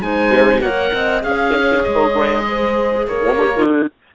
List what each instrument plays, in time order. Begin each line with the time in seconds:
0.00 cello G#3, clarinet D#4, horn C5, oboe G#5
0.60 cello A#3, clarinet A#4, horn C#5, oboe F#5
0.93 cello C4, horn D#5
1.22 cello C#4, clarinet G#4, oboe F5, horn F5
1.52 horn C#5
1.83 cello G#3, oboe D#5
2.48 horn C5
3.07 cello A#3, horn A#4, oboe C#5
3.36 clarinet G4
3.55 clarinet F4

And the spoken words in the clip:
various uh, ascension programs, womanhood,